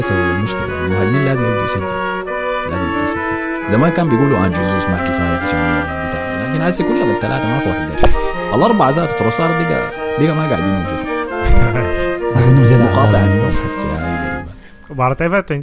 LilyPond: <<
  \new Staff \with { instrumentName = "trumpet" } { \time 4/4 \tempo 4 = 133 cis''2 fis''8 e''8 d''4 | cis''4 d''4 cis''4 b'4~ | b'4 c''4 d''4 e''4 | f''4 dis''2 ais''4 |
g''4. gis''8 ais''2 | f''2 g''2~ | g''4 f''4 dis''4 d''4~ | d''4 dis''4 c''4 f''4 | }
  \new Staff \with { instrumentName = "oboe" } { \time 4/4 gis'4 ais'8 b'8 cis''4 b'4 | ais'4 b'4 a'2 | gis'4 a'4 g'2~ | g'2. ais'4~ |
ais'2 dis''2 | d''2 dis''2~ | dis''8 d''8 c''8 ais'8 c''4 ais'4~ | ais'2. gis'4 | }
  \new Staff \with { instrumentName = "viola" } { \time 4/4 f'4 fis'2.~ | fis'2 e'2~ | e'2 d'4 c'4 | d'4 c'2 f'4 |
dis'4. f'8 g'8 gis'8 ais'4~ | ais'1 | dis'4 f'2.~ | f'4 dis'2 c'4 | }
  \new Staff \with { instrumentName = "bassoon" } { \time 4/4 cis'4 fis8 gis8 ais8 fis8 b4 | fis4 b4 cis'8 d'8 e'4 | e4 a4 b4 c'4 | b4 c'2 d'4 |
dis'2 dis8 f8 g8 gis8 | ais2 dis4 dis'8 d'8 | c'8 ais8 a8 g8 a8 f8 ais4~ | ais8 gis8 g8 dis8 gis8 g8 gis8 f8 | }
>>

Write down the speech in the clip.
سبب المشكلة. يعني المهاجمين لازم يبدوا يسجلوا. لازم يبدوا يسجلوا. زمان كان بيقولوا آه جيزوس ما كفاية عشان بتاع. لكن هسه كلهم الثلاثة ما في واحد داري. الأربعة ذاته تروسارد بقى بقى ما قاعد ينوم شكله. مقاطع. النوم حسي هاي قريبات. مباراة إيفرتون